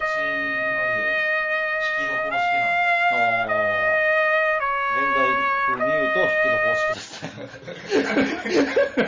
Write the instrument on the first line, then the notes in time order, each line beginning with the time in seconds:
trumpet
0.00 D#5
2.31 F5
3.48 D#5
4.59 C#5
5.79 D#5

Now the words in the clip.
うちの家、引き戸方式なので、ああ。現代風に言うと、引きの方式ですね。